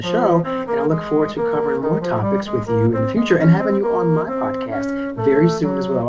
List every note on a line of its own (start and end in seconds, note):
0.02 0.43 F3
0.43 0.65 C4
0.67 0.89 A#3
0.90 1.35 G#3
1.36 1.80 A#3
1.81 2.00 D#3
2.00 2.21 F3
2.21 2.43 G3
2.45 2.65 G#3
2.65 2.88 A#3
2.92 3.15 C4
3.15 3.37 G#3
3.38 3.58 C#4
3.58 3.80 C4
3.81 4.26 A#3
4.26 4.69 C4
4.69 5.14 C#4
5.16 5.61 A3
5.62 6.05 F#3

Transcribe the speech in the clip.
show. And I look forward to covering more topics with you in the future and having you on my podcast very soon as well.